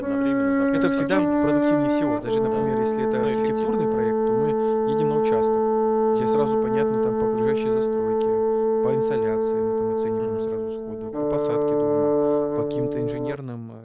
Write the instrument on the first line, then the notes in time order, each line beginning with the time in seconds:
bassoon
0.00 C#4
1.10 D4
2.24 A3
11.12 D3